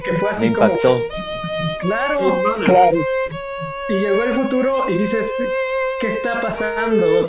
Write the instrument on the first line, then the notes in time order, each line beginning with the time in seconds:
violin
0.00 B4
0.38 A#4
1.09 D#5
1.82 C#5
2.19 C5
2.57 A#4
2.93 C5
3.31 C#5
4.73 C5
6.55 A#4
6.90 A4